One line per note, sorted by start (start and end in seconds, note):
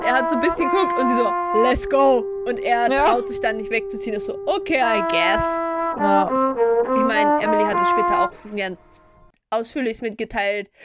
0.00 0.58 E4
0.59 1.74 F4
1.74 4.80 G4
4.80 5.97 E4
5.97 6.26 D4
6.28 6.55 C4
6.55 6.84 A#3
6.84 7.13 C4
7.13 7.42 D4
7.42 7.72 D#4
7.72 8.30 F4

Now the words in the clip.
er hat so ein bisschen geguckt und sie so, let's go. Und er Ja. traut sich dann nicht wegzuziehen. Ist so, okay, I guess. Ja. Ich meine, Emily hat uns später auch ganz ausführlich mitgeteilt.